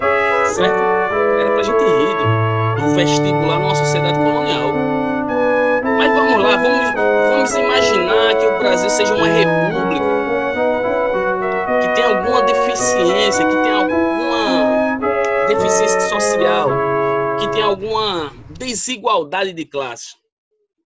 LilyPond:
<<
  \new Staff \with { instrumentName = "trumpet" } { \time 4/4 \tempo 4 = 108 e''4 d''2 cis''4~ | cis''4 fis''2.~ | fis''4. gis''4 a''4 gis''8~ | gis''8 fis''4 e''4 fis''4.~ |
fis''8 gis''4 fis''2~ fis''8~ | fis''8 e''8 dis''4 cis''4 dis''8 e''8 | fis''4 gis''2 e''4 | dis''2 cis''2 | }
  \new Staff \with { instrumentName = "horn" } { \time 4/4 cis''8 b'8 a'4 b'4 a'4~ | a'1~ | a'4. b'4 a'4 b'8~ | b'8 c''4 gis'4 cis''4 b'8~ |
b'4. ais'8 b'8 cis''8 b'4~ | b'8 ais'8 b'4 cis''4 b'4~ | b'4. cis''8 dis''4 cis''4~ | cis''4 c''4 gis'2 | }
  \new Staff \with { instrumentName = "trombone" } { \time 4/4 gis'4 fis'4 e'2~ | e'4 d'2.~ | d'2~ d'8 e'4.~ | e'8 dis'4 e'2 dis'8~ |
dis'8 e'8 dis'8 cis'4. dis'8 e'8 | fis'1~ | fis'4 e'4 dis'4 gis'4 | a'4 gis'8 fis'8 e'2 | }
  \new Staff \with { instrumentName = "tuba" } { \time 4/4 cis'4 fis4 gis4 a4 | a,4 d2~ d8 d'8~ | d'8 c'4 b4 c'4 b8~ | b8 gis4 cis'8 b8 a4 b8~ |
b8 e4 fis8 gis8 ais8 b8 cis'8 | fis4 b4 ais4 b8 cis'8 | dis'4 e'4 c'4 cis'4 | fis4 gis4 cis2 | }
>>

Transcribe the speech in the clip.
certo? Era para a gente rir do, do vestibular numa sociedade colonial. Mas vamos lá, vamos, vamos imaginar que o Brasil seja uma república, que tem alguma deficiência, que tem alguma deficiência social, que tem alguma desigualdade de classe.